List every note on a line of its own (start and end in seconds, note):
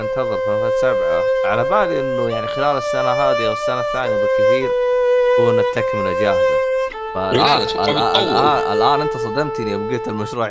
0.00 2.29 C5
2.29 4.02 D5
4.04 4.60 C5
4.60 5.75 B4
5.75 6.90 C5
6.92 10.36 A4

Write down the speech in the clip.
أنتظر في سبعة على بالي إنه يعني خلال السنة هذه أو السنة الثانية بالكثير تكون التكملة جاهزة. فالان الآن, الان أنت صدمتني يوم قلت المشروع